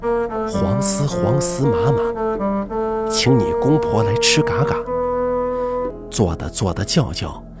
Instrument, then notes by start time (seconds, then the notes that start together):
bassoon
0.02 A#3
0.29 A3
0.52 G3
1.09 F3
1.61 A#3
2.14 A3
2.37 G3
2.69 A3
3.24 A#3
4.84 B3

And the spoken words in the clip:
：“黄丝黄丝麻麻，请你公婆来吃嘎嘎。坐的坐的叫叫，